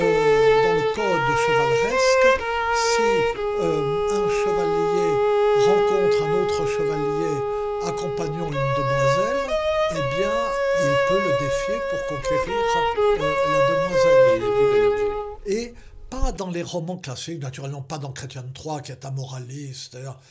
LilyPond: \new Staff \with { instrumentName = "violin" } { \time 4/4 \tempo 4 = 125 a'2 ais'2 | c''4 ais'2 gis'4~ | gis'1~ | gis'1~ |
gis'4.~ gis'16 cis''2 dis''16~ | dis''8. cis''2.~ cis''16~ | cis''4. c''8 ais'4 gis'8 cis''8~ | cis''4 c''4 gis'2 | }